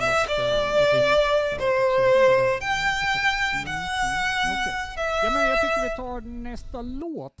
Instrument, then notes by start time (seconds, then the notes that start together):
violin
0.00 E5
0.27 D5
1.58 C5
2.60 G5
3.66 F#5
4.96 E5